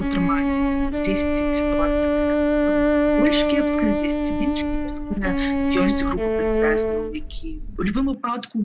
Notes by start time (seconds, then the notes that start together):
0.00 C#4
0.91 D4
5.23 C#4
6.16 A3